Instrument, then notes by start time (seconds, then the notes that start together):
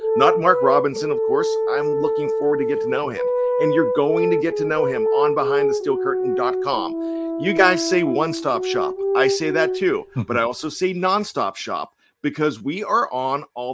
horn
0.00 A4
0.42 B4
0.92 A4
3.14 B4
4.01 A4
4.48 G#4
4.74 B4
4.92 A4
5.37 G#4
5.79 F#4
6.72 E4
8.50 F#4
8.95 G4
9.39 F#4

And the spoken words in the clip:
Not Mark Robinson, of course. I'm looking forward to get to know him, and you're going to get to know him on BehindTheSteelCurtain.com. You guys say one stop shop. I say that too, but I also say nonstop shop because we are on all